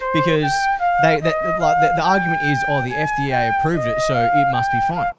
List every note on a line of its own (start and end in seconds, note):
0.00 0.38 C5
0.41 0.79 G5
0.79 1.19 F5
1.21 1.60 D#5
1.60 2.00 F5
2.03 2.88 G5
2.88 3.29 G#5
3.30 3.70 G5
3.73 4.13 D#5
4.13 4.52 F5
4.52 4.93 G5
4.95 5.12 F5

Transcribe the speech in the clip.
Because they, they like the, the argument is, oh, the FDA approved it, so it must be fine.